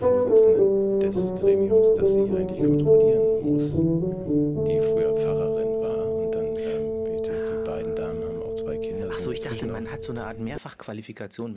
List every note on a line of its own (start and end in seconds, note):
0.01 0.28 B3
0.28 0.56 A3
0.56 1.14 G3
1.15 1.41 F#3
1.41 1.68 G3
1.68 1.97 A3
2.00 2.29 G3
2.30 2.58 F#3
2.59 2.84 D3
2.84 3.41 A3
3.41 3.69 D3
3.74 4.00 E3
4.00 4.26 F#3
4.26 4.55 D3
4.55 10.55 A3